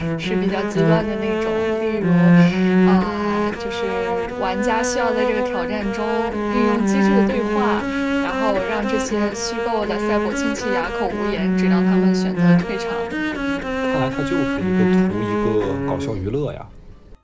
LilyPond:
\new Staff \with { instrumentName = "cello" } { \time 4/4 \tempo 4 = 119 e8 fis8 gis8 e8 a2 | f4 fis4 gis4 ais4~ | ais8 b2. ais8~ | ais8 gis4 g4 gis4 cis'8~ |
cis'8 c'8 ais8 c'8 gis8 ais4 gis8~ | gis8 cis'8 b8 ais8 gis8 fis4.~ | fis8 f8 ais4 dis'8 cis'8 c'4 | cis'4 fis4 gis4 cis4 | }